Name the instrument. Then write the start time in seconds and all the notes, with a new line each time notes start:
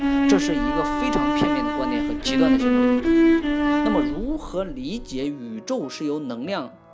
viola
0.00 C#4
0.39 D4
2.25 C4
2.60 B3
3.04 E4
3.42 D4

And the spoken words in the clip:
这是一个非常片面的观点和极端的行为。那么，如何理解宇宙是由能量